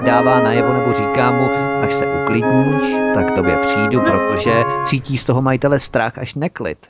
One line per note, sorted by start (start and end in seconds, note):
0.00 0.50 C4
0.00 0.53 D#4
0.00 4.95 G#4
0.00 0.51 D#5
0.53 2.40 C#4
0.53 1.55 C#4
0.53 2.40 F5
1.55 2.43 C#3
2.40 3.43 C4
2.40 2.65 D#4
2.40 3.16 G#5
2.69 2.91 C#4
2.91 3.41 D#4
3.18 3.42 F#5
3.42 3.90 C#4
3.42 3.92 C#4
3.42 3.92 F5
3.90 4.41 G#3
3.90 4.42 C4
3.90 4.45 D#5
4.43 4.96 C#3
4.43 4.94 F4
4.43 4.96 C#5